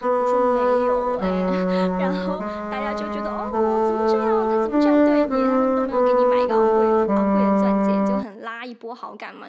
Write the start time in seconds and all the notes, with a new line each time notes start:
0.01 B3
1.20 F#3
2.39 G#3
3.51 A3
4.70 D4
5.29 C4
5.90 B3
6.48 A3
7.06 G3